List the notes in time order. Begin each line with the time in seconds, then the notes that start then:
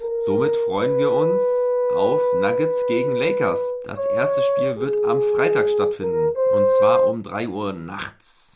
0.00 A#4
0.76 B4
3.94 C#5
4.76 G#4
6.00 A#4
6.35 C5